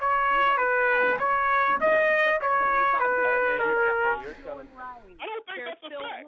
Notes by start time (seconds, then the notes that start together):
0.00 C#5
0.57 B4
1.19 C#5
1.80 D#5
2.41 C#5
2.99 B4
3.59 A#4